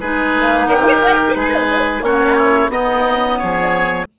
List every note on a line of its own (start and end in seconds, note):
0.00 0.67 G#3
0.00 2.04 D#4
0.00 0.68 G#4
0.00 0.67 B4
0.67 1.35 D#3
0.67 1.36 G4
0.67 1.34 A#4
1.34 2.01 G#3
1.34 2.04 G#4
1.34 2.02 B4
2.01 2.68 A#3
2.01 2.69 C#4
2.01 2.37 F#4
2.01 2.71 C#5
2.37 2.70 E4
2.68 3.37 B3
2.68 4.06 B3
2.68 3.38 D#4
2.68 3.38 D#5
3.38 4.06 F3
3.38 4.06 G#4
3.38 4.06 C#5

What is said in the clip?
No. Es que, güey, tiene los dedos cuadrados, era como de... Sí, era.